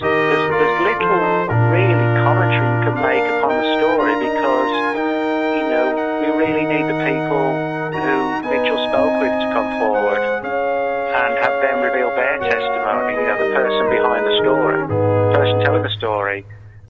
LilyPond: <<
  \new Staff \with { instrumentName = "trumpet" } { \time 4/4 \tempo 4 = 121 dis''4 d''4 c''4 ais'4~ | ais'2 f''4 g''4 | ais''4. gis''8 g''2 | fis''1 |
ais''4 gis''2. | fis''4 f''2.~ | f''4 fis''8 f''8 dis''4. cis''8 | b'4 ais'4 gis'2 | }
  \new Staff \with { instrumentName = "horn" } { \time 4/4 ais'2 a'4 f'4~ | f'2 ais'2~ | ais'1~ | ais'1~ |
ais'4 b'4 dis''2 | c''4 cis''2.~ | cis''2~ cis''8 b'8 ais'4~ | ais'8 gis'4 g'8 dis'2 | }
  \new Staff \with { instrumentName = "trombone" } { \time 4/4 g'4 f'4. dis'8 d'4~ | d'2. dis'4 | f'8 dis'8 f'4 dis'2~ | dis'1 |
fis'4 dis'2. | gis'1~ | gis'4 fis'4. gis'8 dis'4~ | dis'4.~ dis'16 cis'16 b2 | }
  \new Staff \with { instrumentName = "tuba" } { \time 4/4 dis4 ais4 f4 ais,4~ | ais,2 ais4 dis'4 | d'2 dis'2~ | dis'4 dis2. |
dis'4 b4 c'2 | gis4 cis'2.~ | cis'4 ais4 b4 g4 | gis4 dis4 gis,2 | }
>>